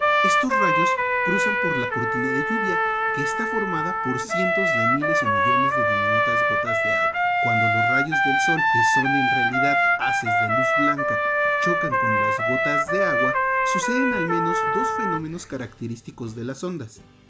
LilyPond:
\new Staff \with { instrumentName = "trumpet" } { \time 4/4 \tempo 4 = 126 d''4 c''4 b'2 | a'1~ | a'4 e''4. d''8 cis''4 | d''2 e''4 f''4~ |
f''4 g''4 a''4 g''4 | f''4 g''8 f''8 e''4 d''4~ | d''4 c''4 e''4 d''4 | c''4 b'4 a'2 | }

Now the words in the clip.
estos rayos cruzan por la cortina de lluvia que está formada por cientos de miles o millones de diminutas gotas de agua. Cuando los rayos del sol, que son en realidad haces de luz blanca, chocan con las gotas de agua, suceden al menos dos fenómenos característicos de las ondas.